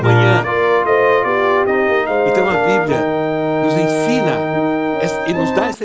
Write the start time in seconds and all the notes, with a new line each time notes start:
0.00 A#2 D4 F4 A#4
0.43 A#3 F4 A#4 D5
0.84 A3 C5 D#5
1.24 B3 G4 D5
1.66 C4 D#4 D#5
1.87 A#3
2.06 G#3 C5 F5
2.49 A#3 D4 A#4
2.86 D#3 D#4 G5
4.52 D#4
4.92 C#4
5.32 C4 C5 A5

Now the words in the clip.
manhã. Então a Bíblia nos ensina e nos dá essa